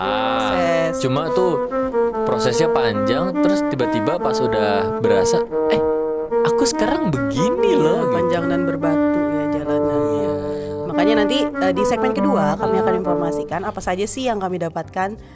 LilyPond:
\new Staff \with { instrumentName = "bassoon" } { \time 4/4 \tempo 4 = 143 c'2. b4 | c'8 ais8 a4 ais4 c'4 | d'4 dis'4 a2 | ais4 dis2 ais4 |
dis'4 cis'8 b8 ais4 b4 | cis'4 d'2 d4~ | d2 d'4. cis'8 | b8 a8 g4 a4 d4 | }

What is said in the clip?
Proses. Cuma tuh prosesnya panjang. Terus tiba-tiba pas udah berasa, aku sekarang begini Iya, loh. gitu. panjang dan berbatu ya jalanannya. Iya. Makanya nanti eh, di segmen kedua kami akan informasikan apa saja sih yang kami dapatkan,